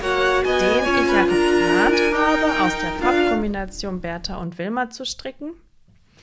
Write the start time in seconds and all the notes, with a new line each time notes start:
0.00 A#3 F#4 C#5 F#5
0.43 B3 D#5 G#5
0.83 C#4 F4 C#5
1.07 B4
1.27 D4 A#4 A#5
1.92 G#5
2.11 D#4 G5
2.99 D4 F4 F5